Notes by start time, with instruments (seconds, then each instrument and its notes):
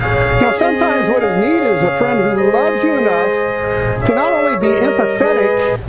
0.00 tuba C#4, trombone G#4, horn C#5, trumpet F5
0.58 tuba C4, horn D#5, trumpet D#5
1.19 tuba C#4, trumpet F5
1.49 horn C#5
1.78 tuba C#3
2.36 tuba G#3, horn C5, trumpet D#5
3.99 tuba C#4, horn C#5, trumpet E5
4.60 tuba G3, trombone A#4, trumpet D#5
5.19 tuba G#3, trombone G#4, horn B4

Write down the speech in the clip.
You know, sometimes what is needed is a friend who loves you enough to not only be empathetic